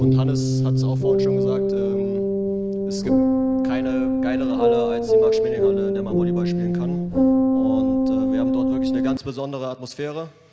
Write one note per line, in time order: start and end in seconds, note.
0.00 1.00 C3
1.00 3.04 G3
3.07 4.58 C4
4.58 5.06 A#3
5.06 5.57 A3
5.57 6.08 G3
6.11 7.12 F3
7.14 9.17 C4